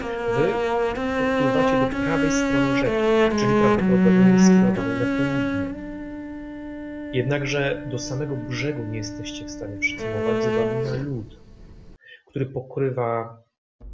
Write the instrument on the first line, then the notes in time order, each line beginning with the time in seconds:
cello
0.00 A#3
0.95 C4
1.91 C#4
2.85 A3
3.31 G#3
3.80 F#3
4.76 C#4
5.71 D4
9.98 A3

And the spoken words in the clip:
Wy podpływacie do prawej strony rzeki, czyli prawdopodobnie skierowanej na południe. Jednakże do samego brzegu nie jesteście w stanie przycumować z uwagi na lód, który pokrywa,